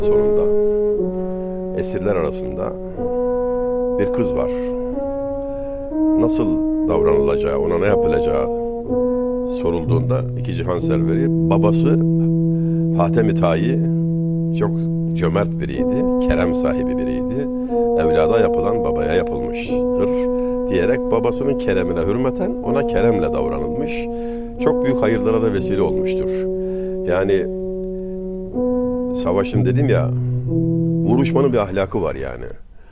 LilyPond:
\new Staff \with { instrumentName = "tuba" } { \time 4/4 \tempo 4 = 61 gis4 fis2 b4~ | b4 cis'4 dis'4 gis4 | ais4 b4 b,4 e4~ | e1 |
b2 ais2 | b2. ais4~ | ais4 b4 fis2~ | fis4 b4 b,4 e4 | }